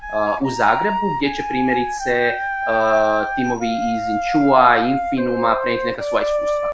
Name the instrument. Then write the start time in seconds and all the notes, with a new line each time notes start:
flute
0.00 G#5
0.42 A#5
1.22 G#5
1.98 G5
3.59 F5
5.16 C5
5.98 D5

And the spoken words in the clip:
u Zagrebu gdje će primjerice uh, timovi iz Inchua i Infinuma prenijeti neka svoja iskustva.